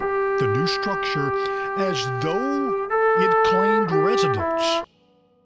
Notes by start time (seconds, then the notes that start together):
0.00 G4
2.89 A4
3.90 G4
4.38 E4